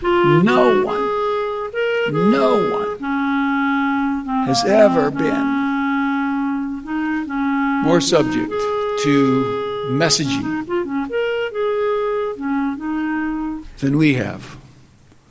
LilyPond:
\new Staff \with { instrumentName = "clarinet" } { \time 4/4 \tempo 4 = 141 f'4 fis'4 gis'2 | ais'4 gis'2 cis'4~ | cis'2 c'8 ais8 c'4 | cis'1 |
dis'4 cis'2 dis'4 | gis'1 | cis'8 dis'8 f'8 cis'8 ais'4 gis'4~ | gis'4 cis'4 dis'2 | }